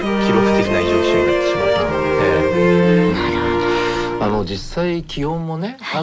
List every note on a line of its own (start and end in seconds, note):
0.00 0.64 G3
0.00 0.67 G4
0.00 0.63 A#4
0.00 1.25 D#5
0.63 1.28 A3
0.63 1.58 F4
0.63 1.57 C5
1.28 1.88 A#3
1.28 1.89 D5
1.58 1.73 G4
1.58 2.52 A#4
1.75 1.89 G#4
1.88 2.50 D#3
1.88 2.51 G4
1.88 3.14 C5
2.50 3.12 F3
2.50 2.83 F4
2.50 3.15 A4
2.83 3.14 D#4
3.14 4.41 A#2
3.14 4.39 D4
3.14 4.40 F4
3.14 4.40 A#4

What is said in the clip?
記録的な異常気象になってしまうと。あー。えなるほど。あの実際気温もね、はい。